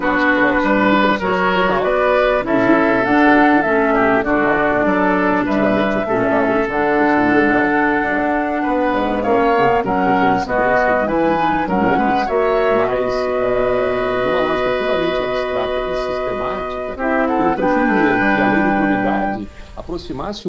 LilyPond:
<<
  \new Staff \with { instrumentName = "flute" } { \time 4/4 \tempo 4 = 99 b'2 cis''4 d''4 | e''4 fis''4 e''4 d''4~ | d''4 e''2 fis''4~ | fis''2.~ fis''16 f''8.~ |
f''16 fis''4 dis''4 gis''4 fis''8.~ | fis''16 e''4 dis''2~ dis''8.~ | dis''1 | e''8 fis''8 g''2. | }
  \new Staff \with { instrumentName = "oboe" } { \time 4/4 fis'4 b'4 ais'4 b'4 | a'2~ a'8 g'8 fis'4 | a'4 b'4 a'2~ | a'2~ a'16 b'4 cis''8.~ |
cis''16 ais'4 fis'4 b'4 ais'8 b'16~ | b'16 cis''4 b'2~ b'8.~ | b'1 | g'8 a'8 b'2. | }
  \new Staff \with { instrumentName = "clarinet" } { \time 4/4 d'2 fis'2 | e'4 d'4 cis'4 d'4~ | d'2 cis'4 d'4~ | d'2.~ d'16 cis'8 b16~ |
b16 cis'4 b4 e'8 dis'8 cis'8.~ | cis'16 fis'2.~ fis'8.~ | fis'1 | e'4 d'2. | }
  \new Staff \with { instrumentName = "bassoon" } { \time 4/4 b4 g4 fis4 b4 | cis'4 d'4 a4 d4 | fis4 g4 a4 d4~ | d4~ d16 d'4 b4 ais8.~ |
ais16 fis4 b4 e4 fis8 gis16~ | gis16 ais4 b2~ b8.~ | b1 | c'4 b8 a8 g2 | }
>>